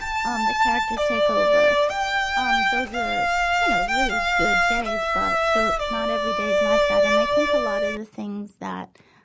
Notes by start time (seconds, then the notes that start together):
0.00 A5
0.96 D5
1.89 G5
2.93 F5
3.88 G5
4.09 F5
4.85 E5
5.78 D5